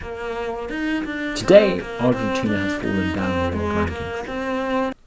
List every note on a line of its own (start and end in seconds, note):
0.01 0.69 A#3
0.69 1.04 D#4
1.04 1.40 D4
1.43 1.78 C4
1.80 2.12 A#3
2.12 2.46 C4
2.46 2.81 D4
2.83 3.18 D#4
3.18 3.52 C4
3.52 3.88 G#3
3.88 4.24 A#3
4.27 4.93 C4